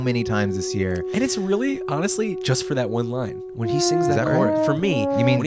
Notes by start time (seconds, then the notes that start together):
0.00 F#4
3.59 F4
4.18 D#4
4.81 C#4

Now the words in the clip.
many times this year. And it's really, honestly, just for that one line when he sings that, that right? For me, You mean when